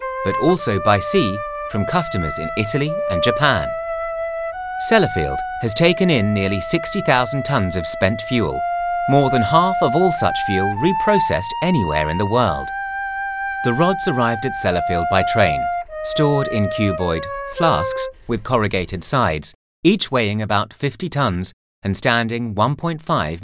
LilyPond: \new Staff \with { instrumentName = "flute" } { \time 4/4 \tempo 4 = 106 c''4 d''2 e''4~ | e''4 d''4 e''2 | fis''2 e''2~ | e''2. f''4~ |
f''2 g''4 a''4 | ais''2 g''2~ | g''2 f''2 | dis''2 cis''4 c''4 | }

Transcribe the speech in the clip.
but also by sea from customers in Italy and Japan. Sellafield has taken in nearly 60,000 tons of spent fuel, more than half of all such fuel reprocessed anywhere in the world. The rods arrived at Sellafield by train, stored in cuboid flasks with corrugated sides, each weighing about 50 tons and standing 1.5